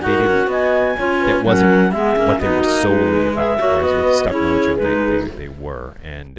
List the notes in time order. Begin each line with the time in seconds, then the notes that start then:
0.00 D#4 F#4 A#4 F#5
0.26 C#4
0.47 B3 D#5 G#5
0.96 C#4 F4 C#5
1.20 B4
1.44 F#3 C#4 A#4 F#5
1.91 G#3 B3 G#4 E5
2.16 A#3 C#4
2.37 B3 D#4 F#4 D#5
2.64 A#3
2.87 G#3 G#4 B4
3.34 G#4 B4 E5
3.58 A#3 F#4 C#5
3.80 B3 B4 D#5
4.28 C#4 E4 G#4 C#5
4.76 G#3 D#4 B4